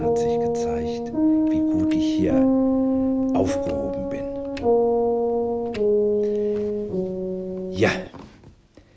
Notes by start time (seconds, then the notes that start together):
0.00 A#3
1.13 D#4
2.29 C4
3.45 C#4
4.62 A#3
5.74 G#3
6.91 F#3